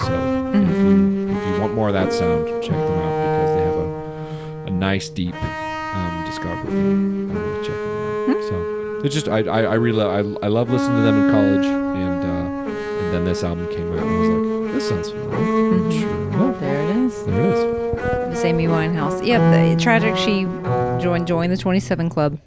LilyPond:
\new Staff \with { instrumentName = "double bass" } { \time 4/4 \tempo 4 = 90 c'4 g4 gis4 ais4 | dis1 | dis'2 g4 gis4~ | gis1 |
cis'2. gis4~ | gis4 a4 gis4 a4 | gis8 fis8 gis4 ais4 b8 ais8 | gis8 fis8 e4 fis4 b,4 | }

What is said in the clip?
So if you if you want more of that sound, check them out because they have a a nice deep um, discography uh, worth checking out. So it's just I I, I really I, I love listening to them in college and uh, and then this album came out and I was like this sounds familiar. And sure enough, There it is. there it is. Miss Amy Winehouse. Yep. Tragic. She joined joined the 27 Club.